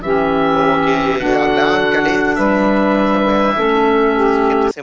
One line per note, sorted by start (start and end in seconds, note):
0.00 1.18 E3
0.00 1.19 C#4
0.00 1.19 G4
0.00 1.19 E5
1.19 2.37 D3
1.19 3.55 D4
1.19 2.36 F#4
1.19 2.35 F#5
2.35 3.55 G3
2.35 3.54 B4
2.35 4.70 E5
3.55 4.71 A3
3.55 4.71 C#4
3.55 4.13 A4
4.13 4.71 G4